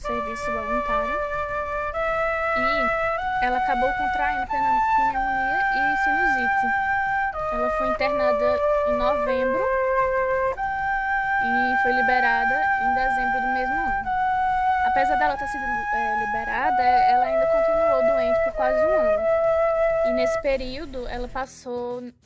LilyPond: \new Staff \with { instrumentName = "flute" } { \time 4/4 \tempo 4 = 94 d''2. e''4~ | e''4 fis''2 a''4 | g''2.~ g''8 dis''8~ | dis''8 d''2 c''4.~ |
c''8 g''2.~ g''8~ | g''2 fis''2 | gis''2 fis''4 e''4~ | e''4 dis''4 e''2 | }